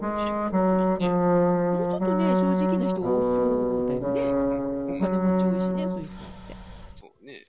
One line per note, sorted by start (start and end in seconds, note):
0.00 0.50 G#3
0.51 0.99 F#3
0.99 1.99 F3
1.99 2.99 F#3
3.01 4.00 B2
4.00 4.99 C#3
4.99 5.99 F#3